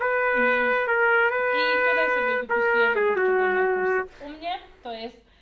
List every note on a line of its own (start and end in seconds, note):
0.00 0.87 B4
0.87 1.30 A#4
1.30 2.45 B4
2.49 2.95 A#4
2.95 3.16 G#4
3.16 4.07 F#4